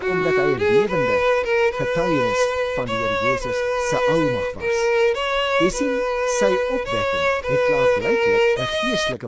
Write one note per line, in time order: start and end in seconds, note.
0.01 0.58 F#4
0.58 0.87 G#4
0.88 1.44 B4
1.44 1.71 A#4
1.71 2.85 B4
2.86 3.39 C#5
3.39 4.54 B4
4.60 5.14 A#4
5.14 5.71 C#5
5.72 6.85 B4
6.85 7.42 C#5
7.43 8.00 B4
8.00 8.56 A#4
8.56 9.13 D#5